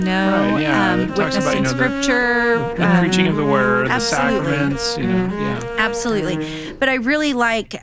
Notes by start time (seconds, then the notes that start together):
0.00 D#4
1.09 C4
1.67 C#4
2.20 A#3
2.77 F3
3.05 F#3
3.30 G#3
3.88 A#3
4.15 C4
4.44 C#4
4.71 A#3
5.02 F#3
5.30 G#3
5.56 A#3
6.11 D#3